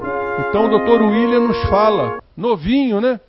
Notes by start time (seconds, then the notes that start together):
0.00 C#4 F4 G#4 F5
0.55 C4 D#5
1.11 A#3 A#4 C#5
1.63 G#4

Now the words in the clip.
Então o doutor William nos fala, novinho, né?